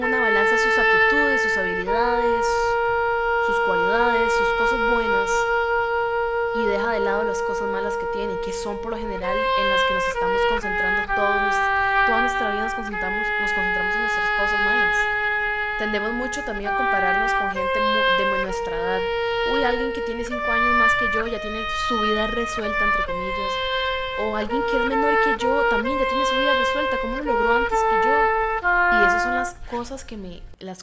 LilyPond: \new Staff \with { instrumentName = "oboe" } { \time 4/4 \tempo 4 = 65 a'2 ais'2~ | ais'1~ | ais'2 c''4 ais'8 gis'8 | g'2 gis'2~ |
gis'2 g'4 c''4 | ais'2 d''4 dis''4~ | dis''8 d''8 c''4. ais'8 a'8 ais'8 | c''4. ais'8 a'4 f'4 | }